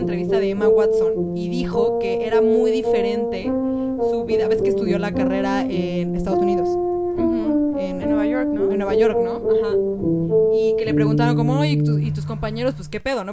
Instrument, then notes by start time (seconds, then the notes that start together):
tuba
0.00 F3
0.28 G3
0.59 A3
1.15 F3
1.72 A#3
2.29 A3
2.83 A#3
3.44 C4
3.98 A#3
4.29 A3
4.59 G3
4.84 F3
5.14 C4
5.71 F3
6.30 F4
7.17 E4
7.43 D4
7.72 C#4
8.01 D4
8.57 G3
8.88 A3
9.12 A#3
9.43 A3
9.69 G3
10.01 E3
10.29 A3
10.86 D3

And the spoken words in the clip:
entrevista de Emma Watson y dijo que era muy diferente su vida. Ves que estudió la carrera en Estados Unidos. En, En Nueva York, ¿no? en Nueva York, ¿no? Ajá. Y que le preguntaron como, ¿y tus, y tus compañeros, pues qué pedo, ¿no?